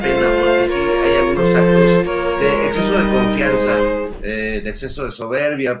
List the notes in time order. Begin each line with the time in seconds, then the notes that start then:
0.00 A3 F4 C5 F5
0.68 A#3 A#4 C#5
1.36 F3 A4 C5
2.04 A#3 A#4 C#5
2.40 G#3
2.73 G3 D#4 D#5
3.42 G#3 G#4 C5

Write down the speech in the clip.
pena, porque sí hay algunos actos de exceso de confianza, eh, de exceso de soberbia